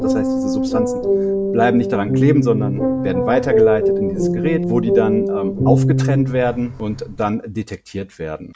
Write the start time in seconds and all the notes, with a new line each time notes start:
0.00 C4
0.71 B3
1.02 G3
2.06 C3
2.79 C4
3.12 B3
3.49 A3
3.79 G3
4.18 F3
4.86 G3
5.59 C3